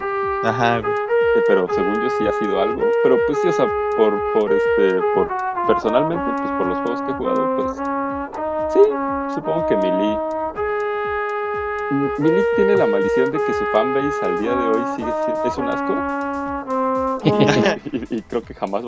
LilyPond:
\new Staff \with { instrumentName = "trombone" } { \time 4/4 \tempo 4 = 108 g'4. gis'8 ais'4 gis'4~ | gis'4 ais'4 gis'2 | ais'4 gis'8 fis'8 f'8 dis'8 cis'4~ | cis'4 c'4 cis'4 dis'4 |
cis'4 dis'2 gis'4~ | gis'2 ais'2 | gis'2 cis'4 dis'4 | cis'2 c'4 gis4 | }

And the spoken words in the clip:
Ajá, güey. eh, pero según yo sí ha sido algo. Pero pues sí, o sea, por, por este, por personalmente, pues por los juegos que he jugado, pues sí, supongo que Mili. Mili tiene la maldición de que su fanbase al día de hoy sigue siendo, es un asco. y, creo que jamás